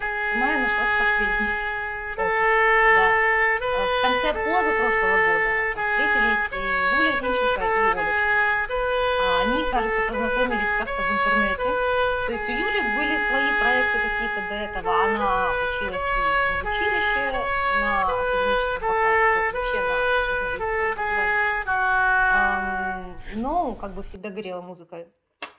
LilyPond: \new Staff \with { instrumentName = "oboe" } { \time 4/4 \tempo 4 = 83 gis'2. a'4~ | a'4 b'4 a'2 | gis'4 cis''4 b'8 a'8 gis'4 | b'4. a'8 b'8 gis'8 cis''4 |
b'4 gis'2.~ | gis'8 a'8 b'4 cis''4 gis'4 | cis''4 b'4 a'4 b'4~ | b'8 a'8 gis'4 fis'2 | }